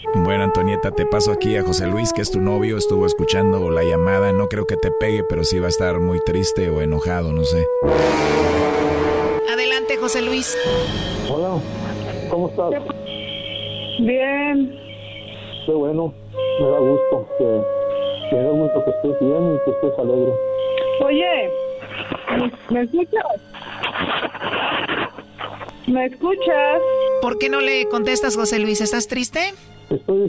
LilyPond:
\new Staff \with { instrumentName = "horn" } { \time 4/4 \tempo 4 = 66 a'4 gis'8 fis'8 e'8 fis'8 gis'8 a'8 | b'4 a'2. | b'4 a'2~ a'8 b'8 | cis''1~ |
cis''2 c''4 cis''4 | dis''4 cis''4 c''2 | cis''1~ | cis''4 c''4 gis'2 | }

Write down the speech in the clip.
Bueno, Antonieta, te paso aquí a José Luis, que es tu novio, estuvo escuchando la llamada. No creo que te pegue, pero sí va a estar muy triste o enojado, no sé. Adelante, José Luis. Hola, ¿cómo estás? Bien. Qué bueno, me da gusto que me da gusto que estés bien y que estés alegre. Oye, ¿me escuchas? ¿Me escuchas? ¿Por qué no le contestas, José Luis? ¿Estás triste? Estoy